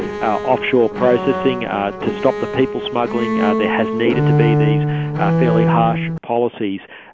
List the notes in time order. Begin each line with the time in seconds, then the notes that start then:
0.00 G#3
0.98 F#3
2.05 G#3
3.08 A3
4.13 D3
5.16 E3